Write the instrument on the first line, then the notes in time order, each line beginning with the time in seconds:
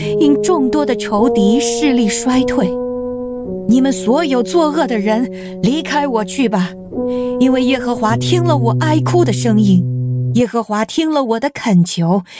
tuba
0.00 G#3
1.17 A#3
2.34 B3
3.45 F#3
6.94 B3
8.08 B2